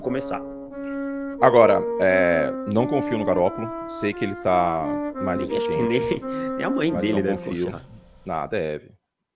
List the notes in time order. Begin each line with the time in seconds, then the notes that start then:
0.00 C#3
0.69 C#4
1.37 A#3
2.06 C4
2.75 D4
3.44 E4
4.11 F4
4.47 E4
4.81 D4
5.13 C4
5.48 A#3
6.20 C4
6.85 F3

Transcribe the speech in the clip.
começar. Agora, é, não confio no Garópolo. Sei que ele tá mais nem, eficiente. Nem, nem, a mãe dele deve confio. confiar. Não, deve.